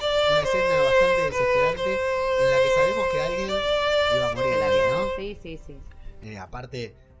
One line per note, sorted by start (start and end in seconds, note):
0.00 0.43 D5
0.43 1.30 C5
1.31 1.75 B4
1.76 3.48 C5
3.48 4.35 D5
4.35 5.22 C5